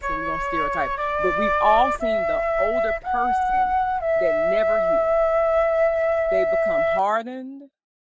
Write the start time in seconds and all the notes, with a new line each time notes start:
0.01 C#5
0.97 D5
1.99 E5
3.03 F#5
4.00 E5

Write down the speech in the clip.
So we won't stereotype. But we've all seen the older person that never healed. They become hardened.